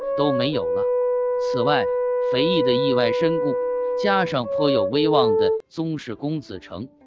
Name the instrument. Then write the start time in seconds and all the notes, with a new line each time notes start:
horn
0.00 C#5
0.51 B4
4.42 C#5
4.91 A4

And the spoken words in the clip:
都没有了。此外，肥义的意外身故，加上颇有威望的宗室公子成，